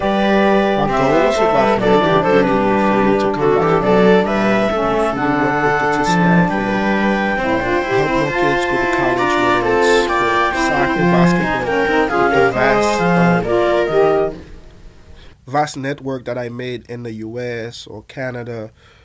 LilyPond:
<<
  \new Staff \with { instrumentName = "clarinet" } { \time 4/4 \tempo 4 = 134 d''2 e''2 | d''4 c''8 b'2 a'8~ | a'8 d''4 e''2 fis''8~ | fis''4. a''4 g''4.~ |
g''2~ g''8 a''4.~ | a''8 ais''4 a''4 g''4.~ | g''4 gis''4 g''4 f''4 | dis''4 f''4 d''4 dis''4 | }
  \new Staff \with { instrumentName = "viola" } { \time 4/4 b'2 c''4. b'8 | a'8 g'8 a'8 g'2 fis'8 | g'8 a'4 b'4 a'4.~ | a'2~ a'8 b'4.~ |
b'8 c''2.~ c''8~ | c''8 d''4 a'4 d''4 c''8~ | c''2 ais'4 gis'8 ais'8 | c''2 ais'2 | }
  \new Staff \with { instrumentName = "saxophone" } { \time 4/4 g'2. a'4 | d'1~ | d'2~ d'8 cis'4 d'8~ | d'1~ |
d'8 e'8 f'8 g'8 e'8 f'4.~ | f'2.~ f'8 e'8 | f'16 e'16 f'4 dis'8 cis'8 dis'8 f'8 g'8 | gis'2 f'4 g'4 | }
  \new Staff \with { instrumentName = "cello" } { \time 4/4 g2 c'8 b8 a8 g8 | fis8 e8 fis8 g2 d8 | e8 fis4 g4 a4 d8~ | d4. f4 g4.~ |
g8 c'8 d'8 e'8 c'8 f'4 e'8~ | e'8 d'4 c'4 ais4 c'8~ | c'8 f4 dis'8 ais8 c'8 cis'4 | gis4 f4 ais4 dis4 | }
>>